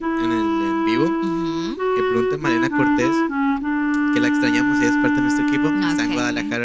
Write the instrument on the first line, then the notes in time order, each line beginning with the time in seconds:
clarinet
0.01 E4
1.76 F#4
2.41 E4
2.69 D4
2.99 E4
3.28 C#4
3.60 D4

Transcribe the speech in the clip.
en el en vivo. Uh pregunta Marina Cortés, que la extrañamos, ella es parte de nuestro equipo, está en Guadalajara